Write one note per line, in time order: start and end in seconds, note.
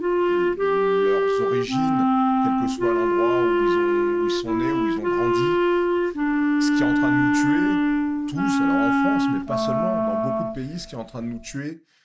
0.00 0.56 F4
0.56 1.67 G4
1.67 2.77 C4
2.77 4.43 F4
4.43 4.99 E4
5.01 6.12 F4
6.14 8.33 D4
8.33 9.44 C#4
9.45 10.56 A3